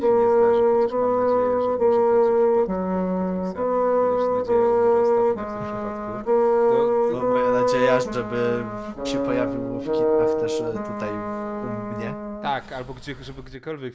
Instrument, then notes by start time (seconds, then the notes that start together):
bassoon
0.00 A#3
0.89 B3
1.78 A#3
2.67 F#3
3.55 B3
4.46 A#3
5.35 G#3
6.25 A#3
7.18 B3
8.04 G#3
8.96 C#3
9.84 D#3
10.73 G#3